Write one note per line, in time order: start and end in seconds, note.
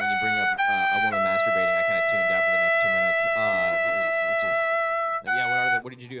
0.00 0.55 F#5
0.58 1.11 G5
1.11 5.24 E5
5.26 5.81 F#5